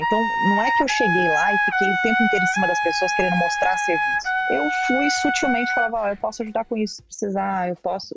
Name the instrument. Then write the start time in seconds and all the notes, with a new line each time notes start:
trumpet
0.00 A#5
0.87 G#5
1.71 F#5
2.53 G#5
4.24 F#5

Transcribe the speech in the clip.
Então, não é que eu cheguei lá e fiquei o tempo inteiro em cima das pessoas querendo mostrar serviço. Eu fui sutilmente, falava, ó, oh, eu posso ajudar com isso, se precisar, eu posso,